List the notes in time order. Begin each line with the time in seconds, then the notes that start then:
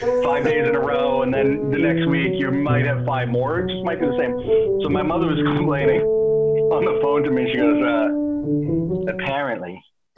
0.01 B3
0.44 A#3
0.88 B3
1.33 G#3
1.78 E3
2.22 F#3
2.67 B2
3.57 F#3
3.99 B3
4.46 A3
4.65 G3
4.90 F#3
5.12 E3
5.34 D3
5.80 A3
7.57 D4
8.43 D3
8.67 E3
8.87 F#3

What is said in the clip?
five days in a row, and then the next week you might have five more. It just might be the same. So my mother was complaining on the phone to me. She goes, uh, apparently